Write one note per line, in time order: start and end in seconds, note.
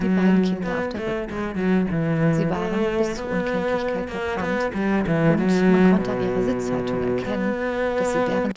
0.00 0.62 F#3
0.63 0.94 B3
0.97 1.29 A3
1.29 1.55 G#3
1.55 1.87 F#3
1.91 2.54 E3
2.54 3.16 A3
3.16 4.08 B3
4.08 4.39 A#3
4.40 4.71 B3
4.74 5.05 G3
5.06 5.37 E3
5.37 5.97 F#3
5.97 7.24 B2
7.24 8.51 B3